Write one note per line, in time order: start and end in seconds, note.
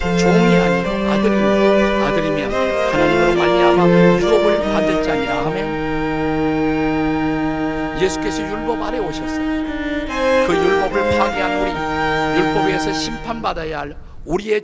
0.00 0.84 F3
0.00 0.85 A4
0.00 1.23 C5
0.00 0.83 F5
0.84 2.51 G3
0.84 2.94 G4
0.84 2.49 D5
1.23 2.48 B4
2.49 2.70 C4
2.49 3.35 C5
2.49 2.91 D#5
2.70 2.91 A#3
2.93 3.35 A3
2.93 4.59 F4
2.93 3.35 F5
3.35 3.76 A#3
3.35 3.79 A#4
3.35 3.77 D5
3.76 4.17 F3
3.76 4.20 A4
3.76 4.21 C5
4.20 4.39 A#3
4.20 10.08 A#4
4.20 4.62 D5
4.39 4.60 G#3
4.59 4.83 G3
4.59 5.22 D#4
4.59 5.03 D#5
4.83 5.04 D#3
5.04 5.45 A#3
5.04 5.46 F5
5.24 5.45 D4
5.45 9.22 D#3
5.45 11.33 D#4
5.45 10.08 G5
9.22 9.63 D#4
9.67 10.07 D4
10.07 10.49 C4
10.07 10.50 C5
10.07 10.49 G#5
10.49 10.91 A#3
10.49 10.90 G4
10.49 10.90 G5
10.90 11.32 G#3
10.90 11.32 C5
10.90 11.74 F5
11.32 11.74 A#3
11.32 11.72 D4
11.32 13.43 A#4
11.72 13.43 D#3
11.72 13.40 D#4
11.72 13.41 G5